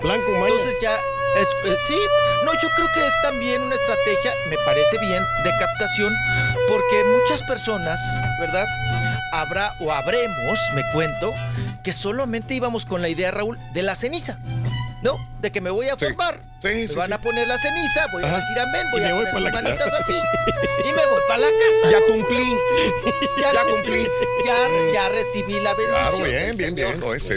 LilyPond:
\new Staff \with { instrumentName = "violin" } { \time 4/4 \tempo 4 = 73 b'4 cis''4 d''4 e''4 | cis''4. d''8 e''4 fis''4 | b'4 fis''2. | e''2 fis''2~ |
fis''1~ | fis''4 gis''4 fis''2 | e''4 cis''4 a'4 b'4 | cis''4 b'2 cis''4 | }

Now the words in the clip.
Blanco. Entonces ya. Es- eh, sí, no, yo creo que es también una estrategia, me parece bien, de captación, porque muchas personas, ¿verdad? Habrá o habremos, me cuento, que solamente íbamos con la idea, Raúl, de la ceniza. ¿No? De que me voy a formar. me sí, van sí. a poner la ceniza, voy a decir amén, voy Y a voy poner pa' mis manitas casa. así. Y me voy para la casa. Ya ¿no? cumplí. Ya, Ya cumplí. Ya, Mm. ya recibí la bendición. Claro, bien, del bien, bien. No, ese